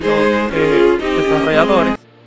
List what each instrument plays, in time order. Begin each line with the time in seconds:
0.00 cello G#3, viola D#4, violin G#4 C5
0.49 cello C#4, viola F4, violin F4 G#4
0.99 cello C4, viola D#4, violin G4 D#5
1.24 cello A#3, viola C#4
1.50 cello G#3, viola C4, violin G#4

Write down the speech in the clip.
los eh, desarrolladores